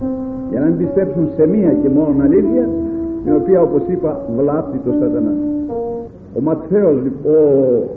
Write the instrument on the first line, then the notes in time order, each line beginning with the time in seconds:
tuba
0.00 C4
0.82 C#4
1.64 D4
2.43 E4
3.26 F4
4.05 C#4
4.87 D4
5.68 A#3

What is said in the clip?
για να μην πιστέψουν σε μία και μόνο αλήθεια την οποία όπως είπα βλάπτει το σατανάς ο Ματθαίος ο